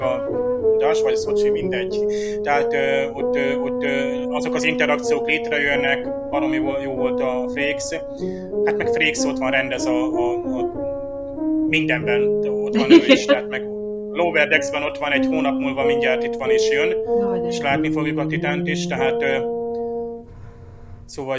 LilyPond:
\new Staff \with { instrumentName = "tuba" } { \time 4/4 \tempo 4 = 95 cis'8 b8 a4 gis8 fis8 gis4 | ais4 b2. | ais4 b8 cis'8 dis'8 cis'8 b4 | cis'4 fis8 gis8 ais8 c'8 cis'8 dis'8 |
f'8 c'16 f'16 cis'4 dis'8 dis8 gis4~ | gis2. cis'4 | c'4 ais4 a4 ais4 | dis4 f4 ais2 | }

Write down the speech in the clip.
a Das vagy Szocsi, mindegy. Tehát ö, ott, ö, ott ö, azok az interakciók létrejönnek, baromi jó volt a Frakes. Hát meg Frakes ott van rendez a, a, a mindenben, ott van ő is, tehát meg Lower Decks-ben ott van egy hónap múlva mindjárt itt van és jön, Jaj, és látni fogjuk a Titánt is, tehát szóval